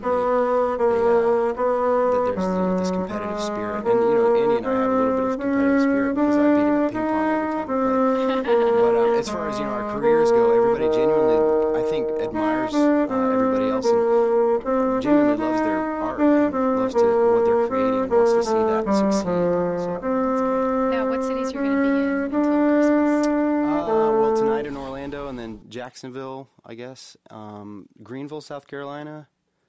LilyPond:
\new Staff \with { instrumentName = "bassoon" } { \time 4/4 \tempo 4 = 78 b4 ais4 b4 fis4 | gis4 ais4 c'4 cis'4 | d'4 dis'4 c'4 ais4 | gis4 ais4 dis2 |
dis'8 d'8 c'4 ais4 c'8 d'8 | dis'4 d'8 c'8 ais4 c'8 ais8 | a8 g8 f4 c'2 | cis'4 d'2 a4 | }